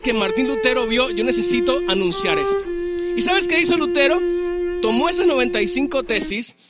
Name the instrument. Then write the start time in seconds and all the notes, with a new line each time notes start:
viola
0.02 A4
1.04 F4
2.11 G4
2.64 F4
6.08 D#4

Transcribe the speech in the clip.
que Martín Lutero vio, yo necesito anunciar esto. ¿Y sabes qué hizo Lutero? Tomó esas 95 tesis,